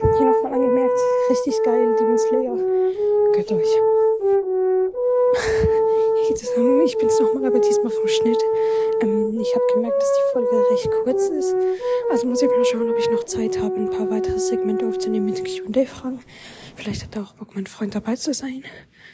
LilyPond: \new Staff \with { instrumentName = "horn" } { \time 4/4 \tempo 4 = 122 a'4 b'2 a'4~ | a'4 fis'4 gis'4 a'4~ | a'8 g'8 fis'4 b'4 a'4~ | a'4 b'4 a'4 gis'4 |
a'2. b'4 | cis''4 b'4 a'8 g'8 fis'4 | b'8 ais'8 b'4 ais'4 fis'4~ | fis'1 | }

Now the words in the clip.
hier nochmal angemerkt, richtig geil, Demon Slayer. Gönnt euch. Hey zusammen, ich bin's nochmal, aber diesmal vom Schnitt. Ähm, ich habe gemerkt, dass die Folge recht kurz ist. Also muss ich mal schauen, ob ich noch Zeit habe, ein paar weitere Segmente aufzunehmen mit Q&A-Fragen. Vielleicht hat da auch Bock, mein Freund dabei zu sein.